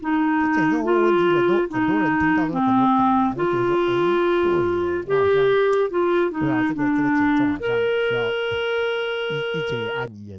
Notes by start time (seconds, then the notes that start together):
0.00 D#4
0.83 F4
1.68 D#4
2.50 C4
3.35 F4
5.06 G4
5.90 F4
6.30 D#4
6.74 D4
7.59 A#4